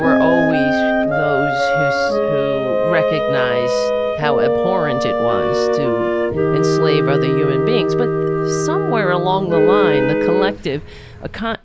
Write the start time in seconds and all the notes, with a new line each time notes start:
0.00 C4 G#4 D#5 G#5
0.51 G5
1.05 C#4 F5
1.56 C#5
2.08 G#3 D#5
2.62 C5
3.16 B4
4.18 A#3 A#4 D5
5.24 F#4
5.82 F4
6.31 D#3 G4 D#5
9.45 G#3 D#4 G#4 B4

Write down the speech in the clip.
were always those who who recognized how abhorrent it was to enslave other human beings. But somewhere along the line, the collective uh, con-